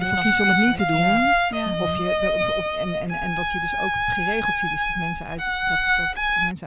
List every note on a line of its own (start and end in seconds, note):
0.00 0.77 F#5
0.78 1.52 F5
1.52 3.06 D#5
3.09 5.37 G#5
5.37 6.14 F#5
6.16 6.51 G#5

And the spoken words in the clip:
ervoor kiezen om het niet te doen. Of je, of, en, en, en wat je dus ook geregeld ziet, is dat mensen uit, dat, dat mensen